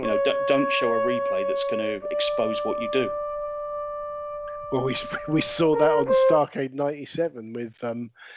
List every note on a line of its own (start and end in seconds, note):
0.02 2.01 C#5
2.01 5.72 D5
5.72 6.06 A#4
6.06 6.38 C5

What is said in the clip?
You know, d- don't show a replay that's going to expose what you do. Well, we we saw that on Starrcade '97 with um,